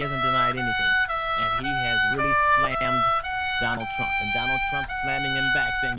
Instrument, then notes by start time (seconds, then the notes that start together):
oboe
0.00 E5
0.56 F#5
1.08 E5
1.63 F#5
2.17 D5
2.70 E5
3.23 F#5
3.79 G5
4.88 F#5